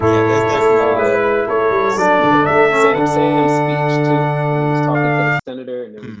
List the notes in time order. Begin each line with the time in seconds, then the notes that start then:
0.00 A2 E4 A4 C#5
0.51 A3
0.96 G#3 B4
1.46 A3 A4 C#5
1.70 G3
1.96 F#3 D4 D5
2.23 D3
2.45 A3 E5
2.70 C#4
2.94 D3 D4 F#5
4.94 F5